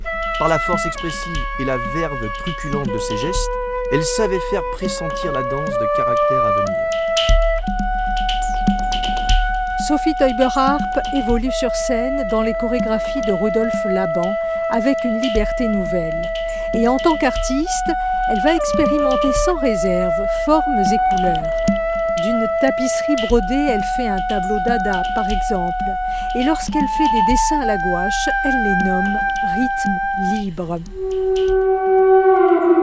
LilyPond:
\new Staff \with { instrumentName = "flute" } { \time 4/4 \tempo 4 = 63 e''4 cis''2 b'4~ | b'4 cis''4 d''4 e''4 | fis''1 | e''1~ |
e''2~ e''8 fis''4 d''8~ | d''8 e''4 fis''4 e''4.~ | e''8 fis''2.~ fis''8 | a''4 g''2. | }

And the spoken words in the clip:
par la force expressive et la verve truculente de ses gestes, elle savait faire pressentir la danse de caractère à venir. Sophie Teuber-Harp évolue sur scène dans les chorégraphies de Rudolf Laban avec une liberté nouvelle. Et en tant qu'artiste, elle va expérimenter sans réserve formes et couleurs. D'une tapisserie brodée, elle fait un tableau dada, par exemple. Et lorsqu'elle fait des dessins à la gouache, elle les nomme rythme libre.